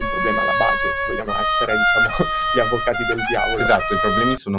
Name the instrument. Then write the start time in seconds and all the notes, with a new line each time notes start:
oboe
0.00 C#5
1.27 D#5
1.67 F5
2.08 D#5
2.93 F5
3.17 F#5
3.26 G#5
3.37 F#5
3.57 F5
3.78 D#5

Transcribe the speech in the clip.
un problema alla base, se vogliamo essere diciamo gli avvocati del diavolo. Esatto, i problemi sono